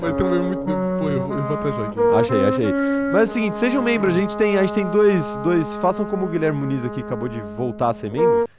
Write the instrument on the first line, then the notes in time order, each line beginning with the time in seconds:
bassoon
0.00 C#3
0.65 F#3
1.28 G#3
1.96 A#3
2.27 C4
2.61 C#4
3.25 G#3
8.16 A#3